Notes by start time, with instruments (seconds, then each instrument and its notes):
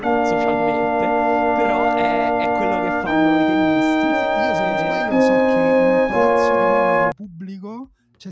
0.00 tuba A#3, trombone D4, horn A#4, trumpet F5
3.04 trombone D#4, tuba D#4, trumpet G5
4.09 tuba C#4
5.09 tuba C4, horn C5, trumpet G#5
6.10 tuba A#3, trombone F4, horn C#5